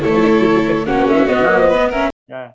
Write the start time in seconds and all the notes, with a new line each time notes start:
0.00 A3 E4 A4 C#5
0.86 A#3 C#4 F#4 F#5
1.09 E5
1.26 B3 D#5
1.46 A#3
1.67 B3 B4
1.89 C#4 A#4 E5